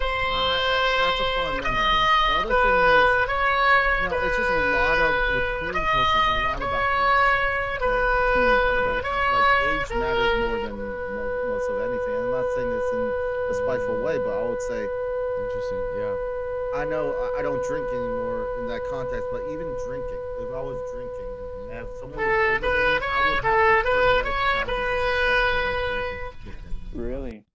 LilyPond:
\new Staff \with { instrumentName = "oboe" } { \time 4/4 \tempo 4 = 73 c''2 dis''4 b'4 | cis''4 b'2 dis''4 | cis''4. b'4. cis''4 | ais'4 b'2.~ |
b'1~ | b'1~ | b'2. a'8 b'8 | cis''8 a'8 b'8 cis''8 b'2 | }